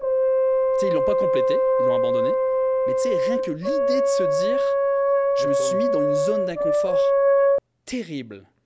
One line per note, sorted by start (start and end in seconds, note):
0.00 3.61 C5
3.61 6.51 C#5
6.55 6.86 D5
6.86 7.58 C#5